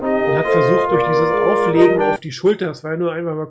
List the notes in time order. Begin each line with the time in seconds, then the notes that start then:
0.00 C4 D#4 G4 D#5
0.25 A#3
0.44 A3 F4 C5
0.86 A#3 A#4 D5
1.31 G#3
1.74 G3 D#4 D#5
1.97 D4 G5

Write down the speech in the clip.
und hat versucht, durch dieses Auflegen auf die Schulter, das war ja nur einmal mal